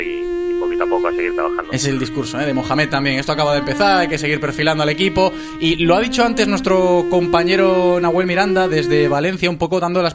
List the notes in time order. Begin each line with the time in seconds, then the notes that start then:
0.00 F4
1.62 D#4
3.33 D4
4.13 D#4
5.82 C4
6.64 F4
8.31 F#4
8.73 F4